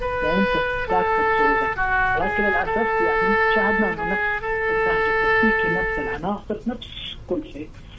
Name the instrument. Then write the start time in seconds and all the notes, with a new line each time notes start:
oboe
0.00 B4
0.87 A4
1.76 F#4
2.20 G#4
2.65 A4
3.97 G#4
4.41 A4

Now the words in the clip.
يعني أنت تأكد صعودك. ولكن للأسف يعني شاهدنا إنه نفس النهج التكتيكي نفس العناصر نفس كل شيء.